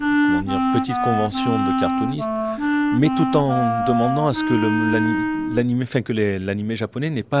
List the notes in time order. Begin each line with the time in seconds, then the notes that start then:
0.00 D4
0.45 C4
0.86 B3
1.31 C4
2.16 A3
2.57 D4
3.01 C4
3.46 A#3
4.31 D#4